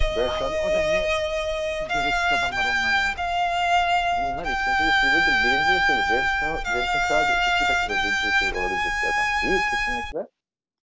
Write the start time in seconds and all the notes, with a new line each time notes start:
0.00 D#5
1.89 F5
2.51 G5
3.17 F5
4.43 G5
6.64 F5
7.88 G5
8.54 G#5